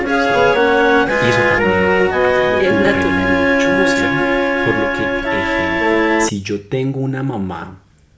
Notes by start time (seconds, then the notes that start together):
0.00 C#4 G#4 C#5
0.07 F5
0.33 B3
0.53 A#3 C#4 F#5
1.07 G#3 F4 B4 G#5
1.57 F#3 F#4 A#4 A#5
2.10 B3 D#5 G#5
2.64 C#4 F4 C#5
5.23 E4 A5
5.78 A3